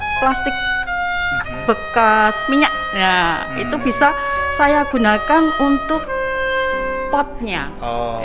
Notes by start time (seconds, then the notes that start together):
0.00 G#5
0.30 F#5
0.86 F5
1.44 D#5
3.79 C#5
4.95 D#5
6.06 C5